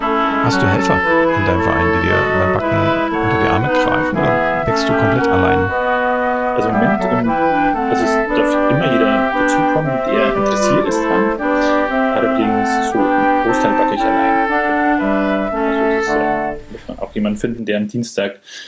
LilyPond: <<
  \new Staff \with { instrumentName = "flute" } { \time 4/4 \tempo 4 = 116 a'2 b'4 cis''4 | dis''4 e''4 fis''2 | e''2 fis''4 dis''4~ | dis''4 e''4 g''4 fis''8 e''8 |
d''4 e''4 g''4 e''4 | d''4 c''4 d''4 e''4 | fis''4 g''4 a''4 g''4 | fis''4 e''2 fis''4 | }
  \new Staff \with { instrumentName = "oboe" } { \time 4/4 e'4 fis'8 a'4 gis'8 a'4~ | a'4 b'4 cis''4 b'8 fis'8 | gis'4 a'8 g'8 fis'2~ | fis'4 g'8 a'8 b'4 a'4~ |
a'8 g'2. c''8 | b'4 a'4 g'2 | a'4 g'2 a'4~ | a'4 b'4 a'2 | }
  \new Staff \with { instrumentName = "clarinet" } { \time 4/4 cis'2 e'2 | fis'4 e'2 dis'4 | b4 cis'2 b4~ | b2 e'8 d'8 c'4 |
d'4 c'4 d'4 c'8 g'8~ | g'8 f'8 e'4 d'4 c'4~ | c'4 d'4 dis'4 e'4 | d'2 cis'4 a4 | }
  \new Staff \with { instrumentName = "bassoon" } { \time 4/4 a8 gis8 fis4 e4 a4 | gis8 fis8 gis4 a4 b4 | e4 a4 ais4 b4~ | b4 g8 fis8 e4 a4 |
b4 c'4 b4 c'4 | g4 a4 b4 c'4 | a4 b4 c'4 cis'4 | d'4 g4 a4 d4 | }
>>